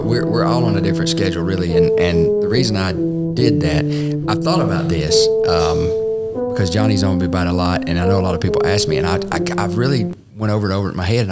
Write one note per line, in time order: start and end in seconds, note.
0.00 1.67 E3
1.68 2.09 A3
2.09 2.51 G#3
2.54 2.93 F#3
2.93 3.36 E3
3.38 4.22 D3
4.22 5.07 E3
5.07 6.34 A3
6.35 6.76 B3
6.76 8.02 C4
8.02 8.44 A#3
8.46 8.87 G#3
8.87 9.30 G3
9.33 10.13 F3